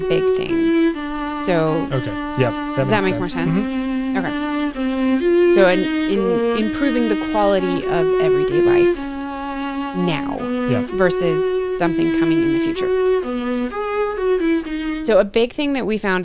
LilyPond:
\new Staff \with { instrumentName = "viola" } { \time 4/4 \tempo 4 = 127 fis'4 e'4 d'4. cis'8 | d'2. c'4~ | c'4 d'4 c'4 f'4 | dis'4 ais4 dis'2 |
cis'8 fis'4. f'4 cis'4~ | cis'2 b4 fis'4~ | fis'4 e'2 fis'4 | b4 gis'4 fis'8 e'8 dis'4 | }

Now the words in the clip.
big thing. So okay yeah Does that make more sense? Mhm. Okay. So in in improving the quality of everyday life now Yeah. versus something coming in the future. So a big thing that we found